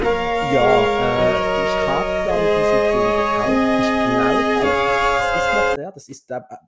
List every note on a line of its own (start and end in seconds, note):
0.00 0.58 A#3
0.00 2.29 A#4
0.00 2.33 C#5
0.00 1.18 F5
0.58 1.15 G#3
1.18 2.33 F#3
1.18 4.63 D#5
2.29 3.45 G#3
2.29 5.75 G#4
2.29 2.89 C5
2.89 3.47 C#5
3.45 4.61 C4
3.45 4.62 D#5
4.62 5.76 C#4
4.62 5.19 C#5
4.62 5.76 F5
5.19 5.76 C5